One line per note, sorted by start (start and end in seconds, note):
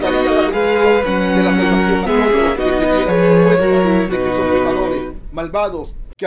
0.00 0.26 B3
0.00 0.50 D#4
0.00 0.53 F#4
0.00 0.51 D#5
0.28 0.53 A#3
0.50 1.04 G#3
0.50 1.02 G#4
0.50 1.55 B4
0.50 1.03 F5
1.03 2.07 F#3
1.03 2.04 C#4
1.03 2.05 F#5
1.57 2.07 A#4
2.04 2.32 G#3
2.04 2.30 B3
2.04 2.57 G#4
2.04 2.57 E5
2.31 2.55 A#3
2.31 2.56 C#4
2.55 3.06 B3
2.55 3.07 D#4
2.55 2.83 F#4
2.55 3.07 D#5
2.83 3.58 B4
3.07 3.58 F3
3.07 3.58 G#4
3.07 4.09 C#5
3.58 4.08 F#3
3.58 3.83 F#4
3.58 4.08 A#4
3.83 4.09 E4
4.08 5.11 B2
4.08 5.13 D#4
4.08 5.10 F#4
4.08 5.12 B4